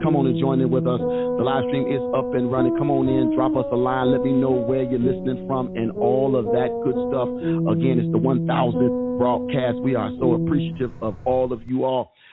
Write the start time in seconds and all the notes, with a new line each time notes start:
0.00 E3
0.99 B3
2.57 E4
3.05 D#4
3.52 C#4
4.02 B3
4.50 C#4
5.01 F#3
5.94 G#3
6.46 A#3
6.92 B3
7.41 E3
8.73 B3
10.20 E3